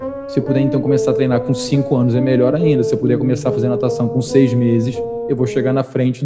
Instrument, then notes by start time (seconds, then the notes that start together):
tuba
0.00 C#4
0.45 D4
0.85 A3
1.29 B3
1.72 C#4
2.13 D4
2.58 A3
2.99 D3
3.43 G#3
3.84 A#3
4.29 B3
4.93 A#3
5.37 G#3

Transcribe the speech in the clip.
Se eu puder então começar a treinar com 5 anos, é melhor ainda. Se eu puder começar a fazer natação com 6 meses, eu vou chegar na frente